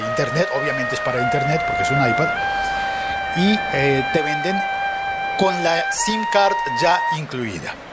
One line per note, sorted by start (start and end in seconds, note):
0.00 1.16 D#5
1.16 2.35 F5
2.35 5.95 G5
5.97 7.17 A#5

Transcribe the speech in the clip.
internet, obviamente es para internet porque es un iPad, y eh, te venden con la SIM card ya incluida.